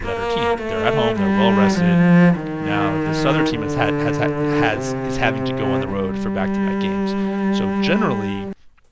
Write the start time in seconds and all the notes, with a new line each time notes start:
0.03 A#3
0.58 A3
1.16 G3
1.76 F3
2.35 D#3
3.53 D3
4.74 C3
5.87 G3